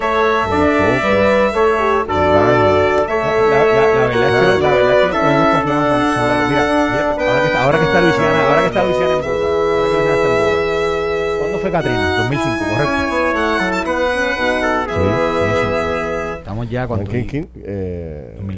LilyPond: <<
  \new Staff \with { instrumentName = "violin" } { \time 4/4 \tempo 4 = 117 e''1 | d''2 e''2 | fis''4 d''4 e''4 fis''4~ | fis''2 g''4 fis''4 |
e''4 dis''4 e''2~ | e''2. fis''4 | gis''2 fis''8. a''16 fis''4~ | fis''4 e''2. | }
  \new Staff \with { instrumentName = "trumpet" } { \time 4/4 cis''4 d''2 cis''4 | a'2 cis''2~ | cis''4 b'4 a'2~ | a'2 b'4 cis''4~ |
cis''4 b'2.~ | b'1~ | b'4 cis''4. a'8 b'4~ | b'8 a'8 gis'2. | }
  \new Staff \with { instrumentName = "horn" } { \time 4/4 a'2 b'4 a'8 g'8 | fis'2 a'2 | fis'2 e'4 d'4~ | d'2. cis'4~ |
cis'4 fis'4 gis'2~ | gis'2. fis'4 | e'2.~ e'8 cis'8 | dis'4 b2. | }
  \new Staff \with { instrumentName = "bassoon" } { \time 4/4 a4 d'4 g4 a4 | d2 a2 | ais4 b4 cis'4 d'4 | d4 d'4 b4 ais4~ |
ais4 b4 e2~ | e2. dis'4 | e'8 dis'8 cis'8 b8 a8 fis8 b4 | b,4 e2. | }
>>